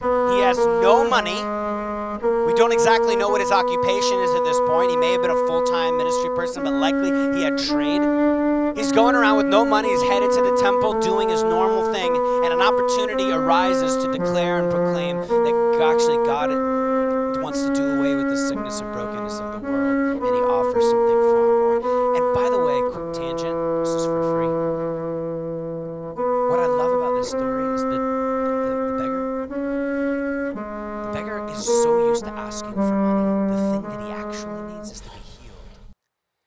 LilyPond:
\new Staff \with { instrumentName = "bassoon" } { \time 4/4 \tempo 4 = 55 b8 ais8 gis4 ais4 b4~ | b2 cis'4 d'4 | cis'4 b4 a4 b4 | c'4 f4 ais4 c'4 |
cis'4 gis4 cis'8 b8 ais4 | b4 e2. | b4 c'2 cis'4 | gis4 ais8 gis8 g4 gis4 | }